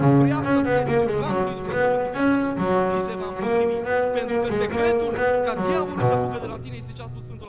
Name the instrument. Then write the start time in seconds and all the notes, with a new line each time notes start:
double bass
0.00 C#3
0.43 C#4
0.64 B3
0.87 A#3
1.07 G#3
1.27 F#3
1.71 B3
2.14 C#4
2.57 F#3
3.42 A#3
3.85 B3
4.26 A#3
4.49 G#3
4.71 A#3
5.16 B3
5.56 F#3
6.00 B2